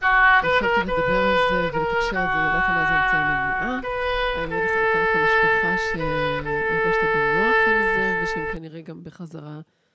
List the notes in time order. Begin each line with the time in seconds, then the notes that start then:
0.01 F#4
0.43 B4
0.61 A#4
0.87 B4
1.72 A#4
2.13 F#4
3.82 B4
4.50 A4
5.98 B4
6.44 A4